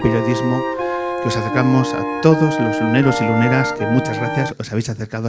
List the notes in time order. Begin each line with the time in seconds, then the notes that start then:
0.00 E4 G4 C5 A#5
0.76 F4 G#5
1.47 D4 A#4
2.27 D#4 G5
3.01 A#3 D4 F5
3.77 D#3 D#4 G5
4.15 D4